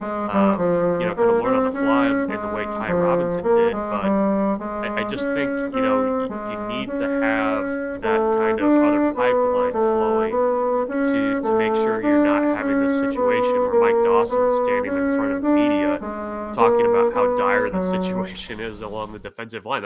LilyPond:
\new Staff \with { instrumentName = "bassoon" } { \time 4/4 \tempo 4 = 105 gis8 g8 f4 ais8 c'8 cis'4 | gis4 f4 ais8 gis8 g4 | gis4 cis'4 c'4 gis4 | cis'2 a4 d'4 |
b4 a4 b4 cis'4 | a4 d'4 cis'4 b4 | ais4 b4 cis'4 d'4 | gis4 ais4 b4 fis4 | }